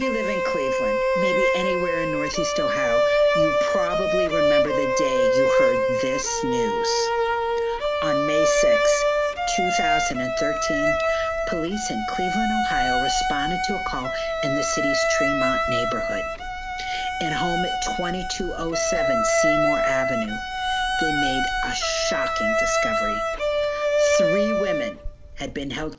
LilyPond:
\new Staff \with { instrumentName = "violin" } { \time 4/4 \tempo 4 = 77 c''2. d''4~ | d''4 dis''8 d''8 c''2 | ais'2 d''2 | f''4 e''2 fis''4~ |
fis''2 e''2~ | e''4 fis''2. | e''2 fis''2 | e''2 d''2 | }